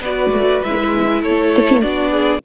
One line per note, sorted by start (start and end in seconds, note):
0.00 0.30 B3
0.00 0.64 F#4
0.00 1.22 B4
0.00 0.62 D5
0.30 0.60 A3
0.62 1.22 G#3
0.62 1.80 E4
0.62 1.22 E5
1.22 1.81 A3
1.22 1.81 A4
1.22 1.81 C#5
1.80 2.39 B3
1.80 2.39 D4
1.80 2.10 F#4
1.80 2.39 D5
2.10 2.39 G#4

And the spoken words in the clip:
alltså, det, finns,